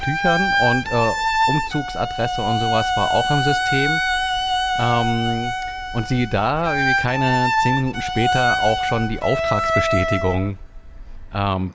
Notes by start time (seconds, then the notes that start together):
0.00 G5
0.85 A5
1.70 F#5
6.64 G5
7.08 A5
7.93 F#5
9.21 E5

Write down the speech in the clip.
Tüchern und äh, Umzugsadresse und sowas war auch im System. Ähm, und sie da irgendwie keine zehn Minuten später auch schon die Auftragsbestätigung ähm,